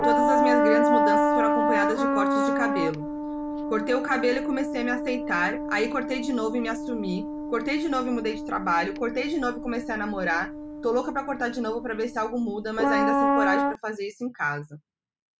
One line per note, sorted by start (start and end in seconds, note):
0.00 1.94 D4
1.94 2.92 C#4
2.92 12.76 D4
12.80 13.75 C#4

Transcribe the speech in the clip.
Todas as minhas grandes mudanças foram acompanhadas de cortes de cabelo. Cortei o cabelo e comecei a me aceitar. Aí cortei de novo e me assumi. Cortei de novo e mudei de trabalho. Cortei de novo e comecei a namorar. Tô louca pra cortar de novo pra ver se algo muda, mas ainda sem coragem pra fazer isso em casa.